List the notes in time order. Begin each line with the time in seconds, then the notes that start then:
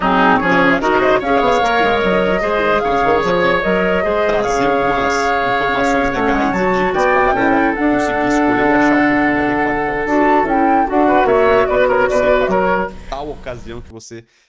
0.00 F#3 C4 D#4 G#4
0.36 F3 C#4 G#4 C#5
0.80 D#4 F#4 A#4 D#5
1.01 C5
1.19 C#4 G#4 C#5 F5
1.40 B3
1.62 A#3 A#4
1.82 G#3
1.99 F#3 D#5
2.41 G#3 G#4 C5
2.79 C#3 C#5 F5
3.04 D#3
3.23 F3 C#5
3.61 F#3 A#4 D#5
4.02 G#3 G#4 C5
4.42 C#3 C#5 F5
5.70 C#4
6.12 A3 C#4 F#5
6.32 G#3
6.52 F#3 F#4 A5
6.93 B3 D5 G5
7.32 C#4 E4 A4
7.75 D4 F#5
8.56 D3
10.05 D4 F#4 A5
10.44 C#4 E4 G5
10.86 D4 F#4 F#5
11.07 B4
11.24 A#3 C#5 E5
11.66 B3 B4 D5
11.88 A#4 C#5
12.08 B2 B4 D5
12.47 F#3 A#4 C#5